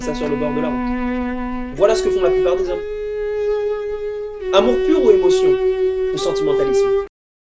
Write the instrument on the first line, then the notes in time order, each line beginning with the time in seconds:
viola
0.00 B3
1.77 F#4
2.66 G#4
4.40 F#4
6.17 G4